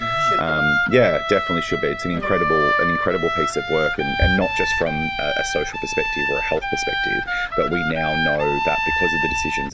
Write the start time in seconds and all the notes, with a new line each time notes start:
0.00 E5
0.46 F5
0.89 E5
2.20 D5
3.09 E5
3.53 F5
3.98 G5
4.40 A5
4.85 G5
5.72 A5
6.61 G5
7.26 F5
7.50 E5
7.70 F5
7.94 G5
8.38 A5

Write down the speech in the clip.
Be. Um, yeah, definitely should be. It's an incredible, an incredible piece of work, and, and not just from a, a social perspective or a health perspective, but we now know that because of the decisions